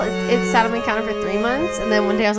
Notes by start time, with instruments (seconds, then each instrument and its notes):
0.00 cello F#3, viola A4, violin C#5 F#5
0.73 cello G#3, viola G#4, violin D#5
1.52 violin C5
1.85 viola F#4